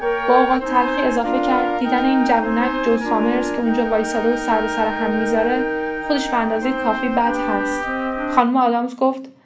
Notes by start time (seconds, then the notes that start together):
0.00 A#3 A#4 C#5 G5
0.59 C4 D#4 C5 G#5
1.22 D4 F4 A#4 F5
1.82 D#4 G5
2.42 C4 C5 G#5
2.99 D4 F4 A#4
3.58 D#4
3.64 G5
4.84 D#3
6.01 D#4
6.60 C4 C5
7.21 B3 D4 G4
7.81 C4 D#5
8.15 D4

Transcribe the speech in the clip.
با اوقات تلخی اضافه کرد. دیدن این جوونک جو سامرز که اونجا وایساده و سر به سر هم می‌ذاره خودش به اندازه کافی بد هست. خانم آدامز گفت